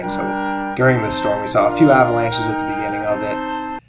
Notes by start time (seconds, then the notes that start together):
0.00 G3 D4 A#4 G5
0.78 C4 D#4 C5 A5
1.54 D4 F4 A#4 F5
2.30 D#4 G5
3.06 C4 C5 A5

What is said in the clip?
And so during the storm, we saw a few avalanches at the beginning of it